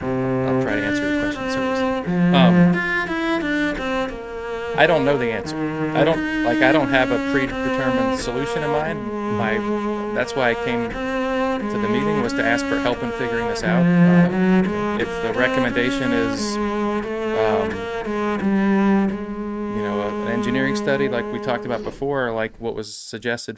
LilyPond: \new Staff \with { instrumentName = "cello" } { \time 4/4 \tempo 4 = 88 c4 d'4 c'4 f4 | f'8 e'8 d'8 c'8 ais2 | dis4 dis'4 cis'4 c'4 | ais4 gis2 ais4 |
c'4 gis4 cis'4 ais4 | f4 fis8 gis8 ais8 c'8 cis'4 | gis4 a4 ais8 gis8 g4 | gis1 | }